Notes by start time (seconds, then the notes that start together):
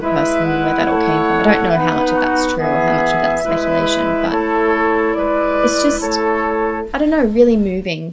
0.00 G#3 E4 B4 E5
0.44 F#5
0.86 A3 C#5
1.73 B3 D#4 B4
2.14 F#4
2.55 E3 B3 G#4
2.61 E5
3.44 G#3 E4 B4
4.30 A3 A4 C#5
5.13 G#3 B4 D5
6.00 A3 A4 C#5